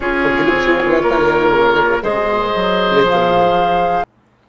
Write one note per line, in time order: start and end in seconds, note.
0.00 0.47 C#4
0.00 2.02 F4
0.00 1.02 G#4
0.00 2.03 C#5
0.47 0.98 C4
1.02 2.02 A#3
1.02 2.03 A#4
2.02 2.53 G#3
2.02 4.04 G#4
2.02 4.04 C5
2.02 3.04 D#5
2.55 3.02 F#3
3.02 4.04 F3
3.09 4.04 F5